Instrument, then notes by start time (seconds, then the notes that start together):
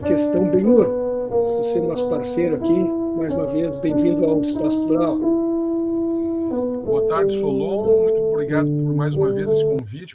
tuba
0.01 D4
0.64 B3
1.30 A#3
1.94 B3
2.60 E4
3.28 C#4
3.89 D4
4.54 D#4
5.22 E4
6.50 B3
6.85 A3
7.15 G3
7.83 A3
8.47 D3
9.15 G3
9.45 A3